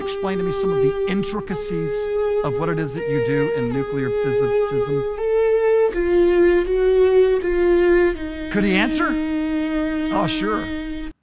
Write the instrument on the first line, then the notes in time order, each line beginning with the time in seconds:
viola
0.00 G4
1.48 G#4
2.96 A#4
3.70 G#4
5.18 A4
5.93 F4
6.65 F#4
7.42 F4
8.15 D#4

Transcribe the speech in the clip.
explain to me some of the intricacies of what it is that you do in nuclear physicism? Could he answer? Oh, sure.